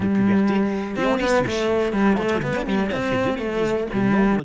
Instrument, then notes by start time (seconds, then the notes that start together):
cello
0.00 G3
0.95 C4
1.20 B3
1.46 A3
1.92 G3
2.17 A3
2.42 B3
2.66 G3
2.91 C4
3.38 A3
3.93 G3